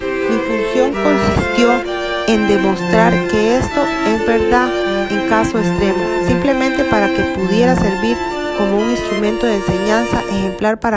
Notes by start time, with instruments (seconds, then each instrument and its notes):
0.00 cello C4, viola E4, violin G4 C5
0.22 cello B3
0.48 cello A3, violin A4
0.70 viola F4
0.91 cello G3, viola G4, violin A#4 E5
1.35 cello A3, viola F4, violin C5 F5
1.84 cello A#3, violin D5 G5
2.31 cello C4, viola E4, violin C5
2.76 cello F3, viola F4, violin A5
3.02 violin G5
3.23 cello F4, violin A5
3.45 cello E4
3.69 cello D4, viola E4, violin E5
3.94 cello C#4
4.15 cello D4, viola F4, violin A4
4.38 cello C4
4.59 cello A#3, violin D5 G5
4.84 cello G3
5.07 cello C4, viola E4, violin C5
5.53 cello F3, viola F4, violin A5
5.76 cello G3
5.98 cello A3
6.21 cello F3
6.45 cello C4, viola E4, violin G5
7.37 cello F3, viola F4, violin A5
7.88 cello F4
8.08 cello E4
8.30 cello D4, violin D5
8.52 cello C4
8.76 cello A#3, violin D#5 B5
8.98 cello A3
9.09 violin C6
9.22 cello A#3, violin D5 A#5